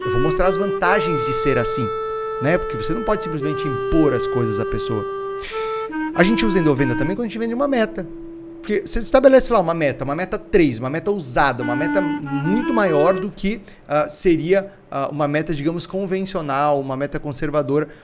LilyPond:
\new Staff \with { instrumentName = "clarinet" } { \time 4/4 \tempo 4 = 145 fis'4 g'4 a'2~ | a'1~ | a'16 g'2.~ g'8.~ | g'4~ g'16 a'4 dis'8 e'4~ e'16~ |
e'16 dis'4 e'2~ e'8.~ | e'1~ | e'1 | d'4. cis'8 d'8 e'8 fis'4 | }